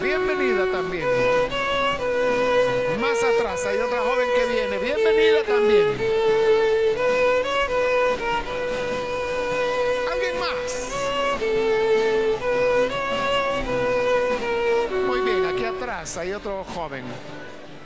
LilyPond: \new Staff \with { instrumentName = "violin" } { \time 4/4 \tempo 4 = 121 fis'2 b'4 cis''4 | b'2 ais'4 b'4~ | b'2 a'4 gis'4 | a'2 b'4 cis''8 b'8~ |
b'8 ais'8 b'2.~ | b'2 cis''4 a'4~ | a'4 b'4 cis''4. b'8~ | b'4 ais'4 fis'2 | }